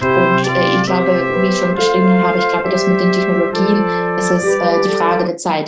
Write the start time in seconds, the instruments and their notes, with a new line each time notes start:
0.00 tuba C3, trombone E4, horn G4, trumpet C5
0.43 trombone F4, trumpet D5
0.86 tuba C4, trombone G4, horn C5, trumpet E5
1.31 tuba B3
1.75 tuba A3, trombone F4, trumpet F5
2.64 tuba G3, trombone G4, trumpet E5
3.52 tuba F3, trombone A4, trumpet D5
4.40 tuba G3, trombone G4, horn B4
4.87 horn A4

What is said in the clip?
Und äh, ich glaube, wie ich schon beschrieben habe, ich glaube, dass mit den Technologien es ist die Frage der Zeit.